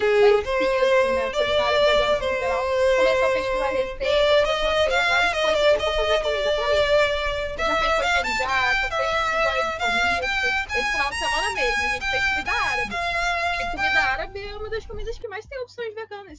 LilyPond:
\new Staff \with { instrumentName = "violin" } { \time 4/4 \tempo 4 = 135 gis'4 c''2 d''4~ | d''4 c''2.~ | c''4 d''4 dis''4 f''4 | dis''8 d''8 dis''4 d''2~ |
d''4 e''4 f''8 a''8 g''4 | e''2 f''4 g''4 | gis''4 ais''4 gis''4 g''4 | gis''4 f''2 g''4 | }